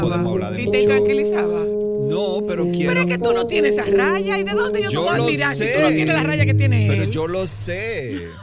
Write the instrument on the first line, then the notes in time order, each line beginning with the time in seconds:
tuba
0.00 F3
0.31 F#3
0.65 G#3
2.56 F3
3.21 A#3
3.50 G#3
3.85 G3
4.49 G#3
5.12 C#3
5.74 D#3
6.37 G#2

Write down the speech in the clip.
podemos hablar de y mi te show. intranquilizaba. No, pero quiero. Pero es que tú no tienes esa raya. ¿Y de dónde yo, te voy a mirar si tú no tienes la raya que tiene Pero él? yo lo sé.